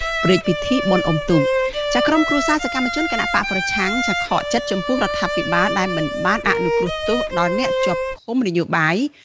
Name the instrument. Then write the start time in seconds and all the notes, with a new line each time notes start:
violin
0.00 E5
0.43 D5
1.28 C5
1.73 D5
2.14 E5
2.58 F5
3.42 G5
3.84 F5
4.29 D5
6.44 A#4
6.86 D#5
7.30 C5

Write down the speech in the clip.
ព្រឹត្តិពិធីបុណ្យអុំទូកចាក្រុមគ្រួសារសកម្មជនគណៈបកប្រឆាំងចាខកចិត្តចំពោះរដ្ឋាភិបាលដែលមិនបានអនុគ្រោះទោសដល់អ្នកជាប់ឃុំនយោបាយ